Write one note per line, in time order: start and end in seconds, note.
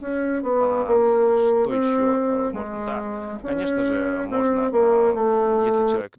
0.00 0.42 C#4
0.42 0.85 B3
0.86 1.68 A#3
1.68 2.52 C4
2.52 3.38 G#3
3.42 4.28 C#4
4.30 4.71 C4
4.71 5.14 A#3
5.14 6.00 A3